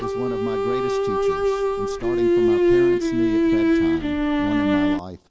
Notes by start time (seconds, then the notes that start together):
0.00 G4
2.01 F4
3.00 E4
4.01 D4